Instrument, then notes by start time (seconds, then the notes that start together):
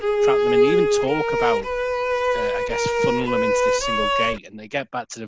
violin
0.00 G#4
1.08 A#4
1.63 B4
2.69 A#4
3.26 B4
3.80 C#5